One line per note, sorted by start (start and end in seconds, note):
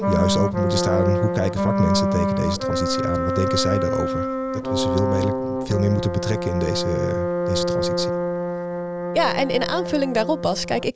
0.00 0.52 G3
0.52 1.55 F3
1.55 2.58 G3
2.58 4.62 C4
4.62 5.66 C3
5.68 10.85 F3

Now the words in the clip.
juist open moeten staan. Hoe kijken vakmensen tegen deze transitie aan? Wat denken zij daarover? Dat we ze veel meer, veel meer moeten betrekken in deze, deze transitie. Ja, en in aanvulling daarop, Bas. Kijk, ik